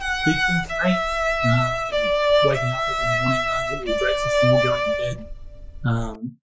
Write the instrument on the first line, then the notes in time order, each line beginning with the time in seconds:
violin
0.00 F#5
0.69 E5
1.91 D5
2.54 E5
3.86 D5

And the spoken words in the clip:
big thing for me. Um, waking up every morning, knowing what you were grateful for, going to bed, um,